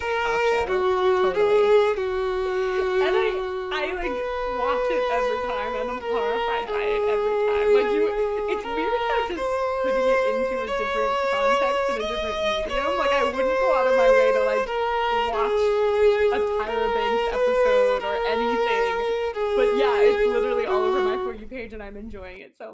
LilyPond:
\new Staff \with { instrumentName = "violin" } { \time 4/4 \tempo 4 = 90 ais'4 fis'4 gis'4 fis'4~ | fis'2 b'2~ | b'4 ais'4 gis'2~ | gis'4 ais'4 c''2 |
cis''2 dis''4 cis''4 | c''2 ais'4 gis'4~ | gis'4 ais'4 b'4 ais'4~ | ais'4 gis'2 fis'4 | }